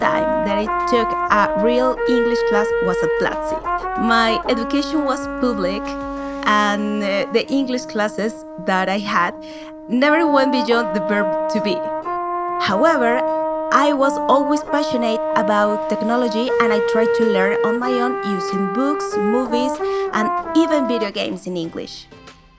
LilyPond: \new Staff \with { instrumentName = "trombone" } { \time 4/4 \tempo 4 = 91 dis'4 f'4 dis'4 ais'4~ | ais'4 dis'8 f'16 fis'8. f'16 cis'4~ cis'16~ | cis'2.~ cis'16 dis'8.~ | dis'2.~ dis'16 d'8.~ |
d'16 dis'2 f'4 dis'8.~ | dis'4~ dis'16 d'4 dis'4.~ dis'16~ | dis'4 ais'2 g'4~ | g'4 gis'8 d'8 g'8 f'8 e'4 | }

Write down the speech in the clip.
time that I took a real English class was at Platzi. My education was public, and uh, the English classes that I had never went beyond the verb to be. However, I was always passionate about technology and I tried to learn on my own using books, movies, and even video games in English.